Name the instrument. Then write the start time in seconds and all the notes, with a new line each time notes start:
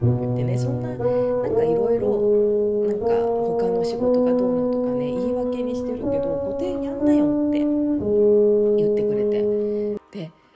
tuba
0.01 B2
0.99 B3
1.50 A#3
2.00 G#3
3.00 A#3
3.99 B3
6.02 C#4
6.99 D4
8.00 G#3